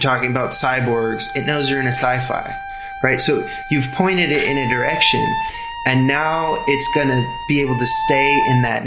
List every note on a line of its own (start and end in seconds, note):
0.00 4.45 G5
4.45 5.50 A5
5.52 7.62 A#5
7.66 8.68 A5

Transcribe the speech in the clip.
talking about cyborgs, it knows you're in a sci fi, right? So you've pointed it in a direction, and now it's going to be able to stay in that